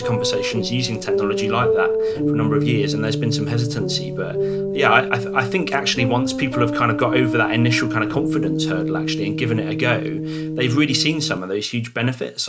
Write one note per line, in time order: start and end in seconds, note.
0.00 0.54 B3
0.54 1.06 F#3
1.06 1.60 G3
1.61 2.15 A3
2.15 3.78 D3
3.79 4.32 F#3
4.32 5.94 G3
5.97 6.51 C4
6.51 7.01 D4
7.01 8.09 D#4
8.10 11.35 D#3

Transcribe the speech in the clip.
of conversations using technology like that for a number of years. And there's been some hesitancy, but yeah, I, I, th- I, think actually once people have kind of got over that initial kind of confidence hurdle actually and given it a go, they've really seen some of those huge benefits.